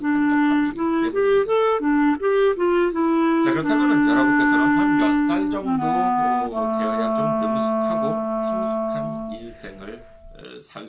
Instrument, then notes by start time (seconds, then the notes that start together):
clarinet
0.00 D4
0.74 E4
1.12 G4
1.45 A4
1.80 D4
2.19 G4
2.56 F4
2.91 E4
3.60 D4
5.62 C4
5.76 B3
6.51 A3